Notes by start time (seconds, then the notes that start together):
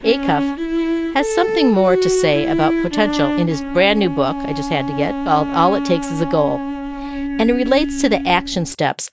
0.02 C#4
0.57 E4
1.18 A4
1.74 F#4
2.32 E4
2.90 D4
3.48 C#4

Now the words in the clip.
Acuff, has something more to say about potential in his brand new book I just had to get called All It Takes is a Goal. And it relates to the action steps